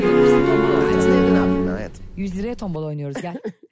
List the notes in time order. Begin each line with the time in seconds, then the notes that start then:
0.00 C#3 B3 F4 G#4
0.43 A3 F#4
0.88 F#2 C#4